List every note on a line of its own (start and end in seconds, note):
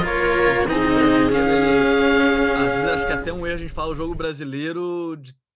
0.00 0.66 A#3
0.00 0.64 F4
0.00 0.68 A#4
0.00 0.68 C#5
0.68 1.32 C4
0.68 1.29 D#4
0.68 3.26 G#4
0.68 1.32 D#5
1.29 3.21 C#4
1.29 3.23 C#4
1.29 3.24 F5